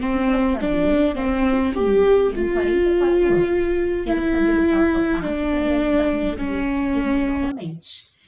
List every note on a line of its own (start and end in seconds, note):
0.00 0.58 C4
0.61 1.15 D4
1.15 1.73 C4
1.74 2.32 G4
2.34 4.06 F4
4.06 5.21 E4
5.21 6.37 D4
6.37 7.52 C#4